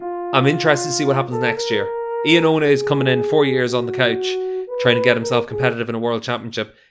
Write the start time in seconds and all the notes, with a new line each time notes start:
0.00 F4
1.30 A4
1.55 A#4
2.60 G#4
3.66 F#4
4.67 B4
5.21 A#4
5.49 G#4